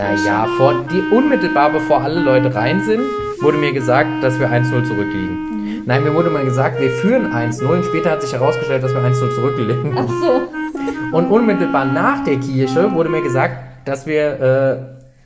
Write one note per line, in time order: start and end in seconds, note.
0.02 0.41 D#4
0.41 0.83 F4
0.84 2.10 D#4
2.11 2.52 D4
2.52 2.93 D#4
2.93 3.35 G#4
3.37 3.75 F4
3.75 5.85 D#4
5.87 6.71 G#4
6.71 7.12 A#4
7.12 7.54 D#4
7.55 8.37 G#4
8.37 8.79 A#4
8.82 9.87 G#4
9.87 10.05 F#4
10.05 10.47 F4
10.49 10.70 D#4
10.72 10.92 C#4
10.92 11.11 D#4
11.11 11.31 C4
11.31 12.57 C#4
12.59 13.01 C4
13.03 13.45 F4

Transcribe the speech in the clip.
Naja, vor, die, unmittelbar bevor alle Leute rein sind, wurde mir gesagt, dass wir 1-0 zurückliegen. Mhm. Nein, mir wurde mal gesagt, wir führen 1-0 und später hat sich herausgestellt, dass wir 1-0 zurückliegen. Ach so. Und unmittelbar nach der Kirche wurde mir gesagt, dass wir